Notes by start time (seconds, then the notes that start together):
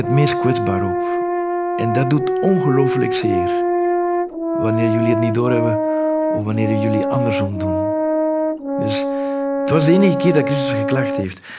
0.01 F4
2.15 F#4
3.21 F4
4.31 E4
5.36 D#4
6.44 C#4
7.50 D#4
8.57 C#4